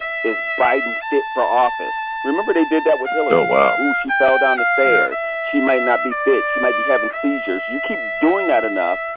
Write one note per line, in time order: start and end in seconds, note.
0.00 1.01 E5
1.01 3.04 A5
3.05 4.06 F5
4.08 4.57 G5
4.57 5.08 F5
5.10 6.10 E5
6.10 7.11 D5
7.12 9.16 E5